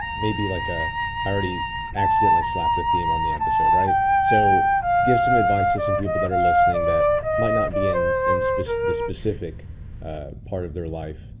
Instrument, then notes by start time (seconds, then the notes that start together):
flute
0.00 A#5
1.96 A5
2.41 A#5
3.39 A5
3.86 G5
4.81 F5
5.77 D5
6.04 D#5
6.29 F5
6.73 D5
7.22 D#5
7.72 D5
7.93 C5
8.66 A#4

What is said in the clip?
maybe like a, I already accidentally slapped a theme on the episode, right? So give some advice to some people that are listening that might not be in in spe- the specific uh, part of their life